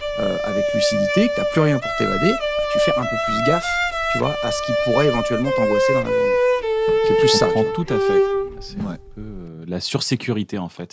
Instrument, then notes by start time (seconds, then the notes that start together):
violin
0.00 D5
1.81 E5
2.40 D5
3.02 E5
3.62 F5
3.91 E5
4.23 D5
5.44 C5
6.05 B4
6.61 A4
7.87 G4